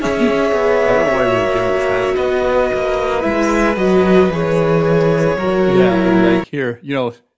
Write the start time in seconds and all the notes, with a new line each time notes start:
0.00 C#4 G#4 C#5 E5
0.52 B3
1.08 A#3 F#4
2.15 B3 B4 D#5
2.73 A#3
3.21 G#3 E4 E5
3.76 F#3 F#4 D#5
4.29 E3 G#4 C#5
5.36 F#3 F#4 A#4
5.90 E4